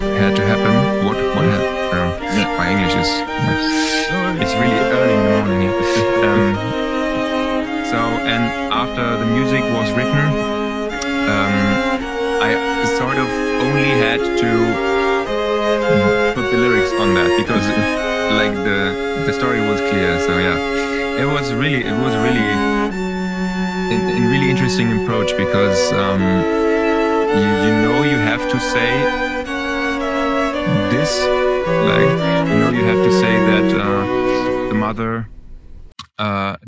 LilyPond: <<
  \new Staff \with { instrumentName = "violin" } { \time 4/4 \tempo 4 = 55 d''4 dis''4 f''4 g''4 | f''8 dis''8 cis''4 dis''4 f''4 | dis''2 f''4 fis''4 | gis''4 f''4 dis''8 f''8 fis''8 ais''8 |
gis''8 fis''8 f''2. | fis''4 a''2 d''4 | e''4 fis''4 g''4 fis''8 e''8 | d''4 cis''8 d''16 e''16 cis''4 b'4 | }
  \new Staff \with { instrumentName = "violin" } { \time 4/4 g'2 ais'2 | c''4 ais'4. gis'4.~ | gis'2. ais'4 | gis'4. ais'8 c''4 cis''4 |
dis''4 cis''2.~ | cis''2. b'4 | a'2 b'4 cis''4~ | cis''8 b'4 ais'16 gis'16 ais'4 fis'4 | }
  \new Staff \with { instrumentName = "viola" } { \time 4/4 ais4 c'4 d'4 dis'4 | c'4 f'4 dis'4. cis'8 | c'2 cis'2 | dis'4 f'8 g'8 gis'4 fis'8 f'8 |
dis'8 gis'2.~ gis'8 | cis'4 fis'2. | e'4 d'2 cis'4 | d'8 fis'8 g'8 cis'8 fis'8 e'8 dis'4 | }
  \new Staff \with { instrumentName = "cello" } { \time 4/4 g4 c'4 ais4 dis'4 | a4 ais4 c'4 cis'4 | gis2 cis'8 c'8 ais4 | c'4 cis'4 gis4 ais4 |
c'4 cis'2. | a8 gis8 fis2 b4 | cis'4 d'4 b4 ais4 | b4 e4 fis4 b,4 | }
>>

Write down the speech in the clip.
had to happen what what mm-hmm. oh, yeah. my english is uh, no it's really early in the morning yeah um, so and after the music was written um, i sort of only had to put the lyrics on that because like the the story was clear so yeah it was really it was really a really interesting approach because um you you know you have to say this mm-hmm. like you know you have to say that uh the mother uh